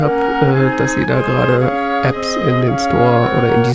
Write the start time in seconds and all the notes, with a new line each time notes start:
0.00 A#3 C#4 A#4 F#5
0.52 C4 D#4 G#4 G#5
1.08 G#3 G#4 C5
1.59 C#4 C#5 F5
2.11 C4 D#5
2.65 C#4 C#5 F5
3.19 C4 A#4 F#5
3.47 A#3